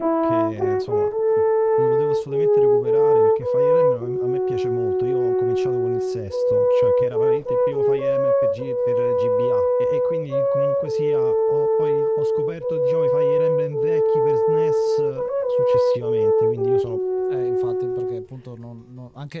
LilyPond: \new Staff \with { instrumentName = "horn" } { \time 4/4 \tempo 4 = 105 e'4 fis'8 gis'8 a'2 | gis'4 a'4 b'4 fis'4~ | fis'2. b'4~ | b'8 a'8 b'8 gis'8 cis''4 b'4~ |
b'2 cis''4 a'4~ | a'2 b'2 | a'2~ a'8 b'16 cis''16 b'4 | a'4 g'8 fis'2~ fis'8 | }